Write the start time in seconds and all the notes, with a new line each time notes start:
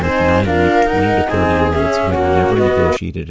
0.00 C4 D#4 C5 G#5
0.44 D4 F4 A#4 F5
0.85 D#4 F#5
1.28 C4 G#4 G#5
1.72 C#4 E5
2.10 A#3 F#4 F#5
2.55 B3 D#5
2.82 A#3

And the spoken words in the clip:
with naive 20 to 30 year olds who had never negotiated